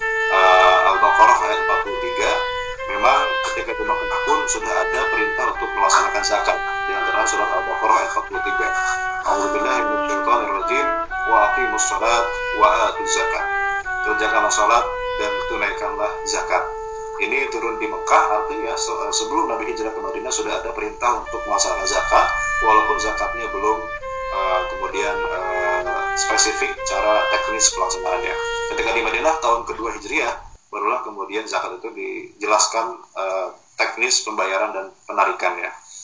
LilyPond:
\new Staff \with { instrumentName = "oboe" } { \time 4/4 \tempo 4 = 65 a'4 g'8 a'8 b'4 c''4 | b'4 a'4 g'2~ | g'4 fis'4 d'4. e'8 | fis'4 b'4 a'8 g'8 fis'4 |
b'4 a'2.~ | a'2. d''4~ | d''2 c''4 ais'8 gis'8 | g'4 c''4 ais'2 | }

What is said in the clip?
uh, Al-Baqarah ayat 43 memang ketika di Mekah pun sudah ada perintah untuk melaksanakan zakat. Di antara surat Al-Baqarah ayat 43 A'udzubillahi minasyaitonirrajim. Wa aqimus salat wa atuz zakat. Kerjakanlah salat dan tunaikanlah zakat ini turun di Mekah artinya eh, sebelum Nabi hijrah ke Madinah sudah ada perintah untuk melaksanakan zakat walaupun zakatnya belum uh, kemudian uh, spesifik cara teknis pelaksanaannya. Ketika di Madinah tahun kedua hijriah barulah kemudian zakat itu dijelaskan uh, teknis pembayaran dan penarikannya.